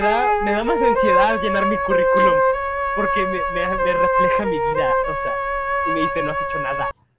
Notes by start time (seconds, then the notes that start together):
0.00 G#4
0.64 A#4
0.94 C5
1.27 C#5
1.89 C5
2.52 C#5
3.78 C5
4.43 A#4
4.74 C5
5.03 C#5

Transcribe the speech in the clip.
da, me da más ansiedad llenar mi currículum porque me, me, me refleja mi vida, o sea, y me dice, no has hecho nada.